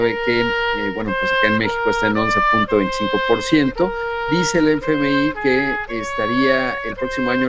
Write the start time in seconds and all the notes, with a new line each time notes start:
0.00 A#4
1.07 C5
1.62 A#4
2.15 D5
2.67 C5
3.75 A#4
4.81 C5
5.34 G#4
5.88 C#5
6.96 C5